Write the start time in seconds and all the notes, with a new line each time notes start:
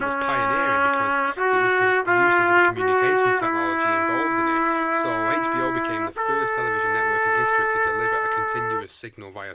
0.00 C#4
1.36 F#4
2.05 F4
2.76 F#4
3.41 E4
6.16 A4